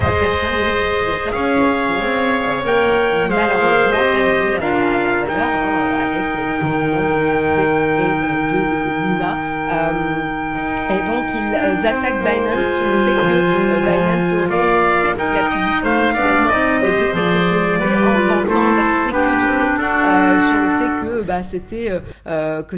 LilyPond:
<<
  \new Staff \with { instrumentName = "trumpet" } { \time 4/4 \tempo 4 = 91 dis''2 f''2 | g''4 f''4 dis''4 f''4 | g''1~ | g''1~ |
g''2. gis''4~ | gis''2 f''4 g''4 | f''4 dis''4 d''2 | c''4 b'4 a'2 | }
  \new Staff \with { instrumentName = "oboe" } { \time 4/4 c''2 cis''2~ | cis''4 c''2 ais'4~ | ais'1~ | ais'1~ |
ais'2 c''2~ | c''2 d''4 ais'8 dis''8 | c''8 d''4 c''4. b'4 | a'4 g'4 fis'2 | }
  \new Staff \with { instrumentName = "clarinet" } { \time 4/4 gis'1 | ais'4 gis'4 g'4 f'4 | dis'1~ | dis'1~ |
dis'2. f'4~ | f'2. dis'4~ | dis'8 d'8 dis'8 g'8 gis'4 g'8 f'8 | e'4 d'2. | }
  \new Staff \with { instrumentName = "double bass" } { \time 4/4 gis2 cis'4 c'4 | ais4 gis8 ais8 c'4 d'4 | dis'2 dis2~ | dis1 |
dis'4. d'8 c'8 ais8 gis8 g8 | f8 g8 f4 ais4 dis'4 | a8 b8 c'4 f4 g4 | a4 b8 c'8 d'2 | }
>>